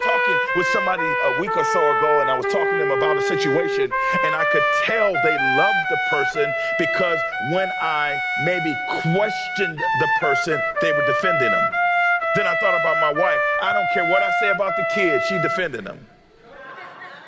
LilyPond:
\new Staff \with { instrumentName = "trumpet" } { \time 4/4 \tempo 4 = 123 b'4 c''4 b'4 a'4~ | a'4 g'2. | c''4 d''4 e''8 f''8 g''4 | fis''4 e''2 fis''4~ |
fis''1 | a''4 f''8 e''8 d''4 e''4 | f''4 e''2 d''4 | f''2 e''2 | }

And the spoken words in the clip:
talking with somebody a week or so ago, and I was talking to them about a situation, and I could tell they loved the person because when I maybe questioned the person, they were defending them. Then I thought about my wife. I don't care what I say about the kids, she defending them.